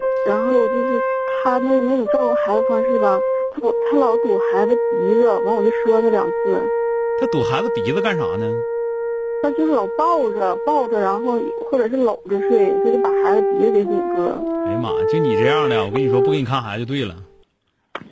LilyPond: \new Staff \with { instrumentName = "horn" } { \time 4/4 \tempo 4 = 117 c''1 | d''4 c''2 ais'4~ | ais'1~ | ais'1~ |
ais'1~ | ais'1 | g'2. f'4 | e'4 a'2 g'4 | }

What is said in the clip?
然后就是他那那种照顾孩子方式吧，他他老堵孩子鼻子，完我就说他两次。他堵孩子鼻子干啥呢？他就是老抱着抱着，然后或者是搂着睡，他就把孩子鼻子给堵住了。哎呀妈！就你这样的，我跟你说，不给你看孩子就对了。